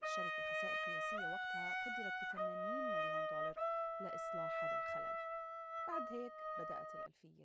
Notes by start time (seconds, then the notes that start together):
0.02 D#5
1.17 F#5
2.36 D#5
3.56 E5
5.91 D#5